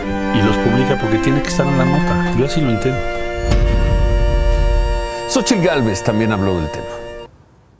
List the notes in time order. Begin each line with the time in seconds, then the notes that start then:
0.00 G3 D4 B4 G5
0.98 C4 E4 C5
1.46 F3 F4 A5
2.41 A#3 D5 F5
3.64 A#5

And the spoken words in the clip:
y los publica porque tiene que estar en la nota. Yo así lo entiendo. Xochitl Gálvez también habló del tema.